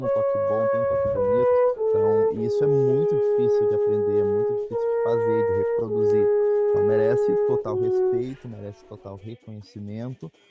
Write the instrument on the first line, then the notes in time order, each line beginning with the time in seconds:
horn
0.00 C#5
1.15 B4
1.76 A4
2.35 G#4
4.71 A#4
5.87 G#4
7.66 F#4